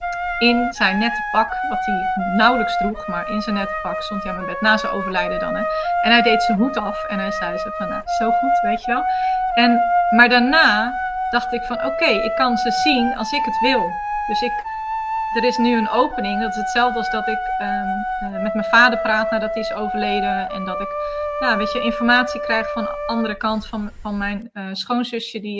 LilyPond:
\new Staff \with { instrumentName = "flute" } { \time 4/4 \tempo 4 = 82 f''4 gis''4 fis''4 f''4 | dis''2 cis''4 dis''4 | f''4 dis''2 f''4 | fis''4 f''4 fis''2 |
e''4 fis''8. g''16 a''4 gis''4 | a''2 fis''2~ | fis''4 e''2 fis''4 | d''1 | }